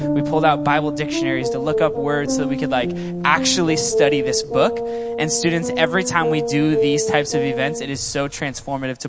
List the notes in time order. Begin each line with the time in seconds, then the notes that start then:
0.00 D4
1.12 E4
1.40 A#3
1.69 A3
1.94 A#3
2.25 C4
2.81 F3
3.35 C4
3.67 A#3
3.89 A3
4.50 A#3
5.60 B3
6.20 A#3
6.71 A3
7.31 A#3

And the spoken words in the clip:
We pulled out Bible dictionaries to look up words so that we could like actually study this book. And students, every time we do these types of events, it is so transformative to